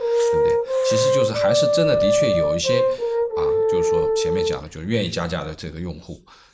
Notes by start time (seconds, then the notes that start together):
0.00 A#4
0.66 C5
1.33 D5
2.64 C5
2.99 A#4
3.30 A4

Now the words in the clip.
对不对？其实就是还是真的，的确有一些啊，就是说前面讲的，就是愿意加价的这个用户，